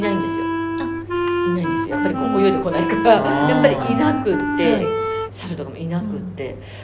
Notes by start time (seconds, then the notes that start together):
0.00 E4
1.07 F4
1.60 E4
1.88 D4
2.11 C4
2.68 E4
3.20 D4
3.74 C4
4.27 D4
4.78 A4